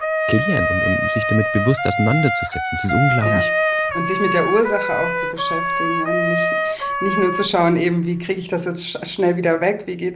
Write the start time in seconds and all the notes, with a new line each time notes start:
0.00 D#5
1.77 F5
2.51 F#5
2.88 F5
3.21 D#5
3.90 C#5
4.64 B4
5.37 C#5
6.04 D#5
6.79 C#5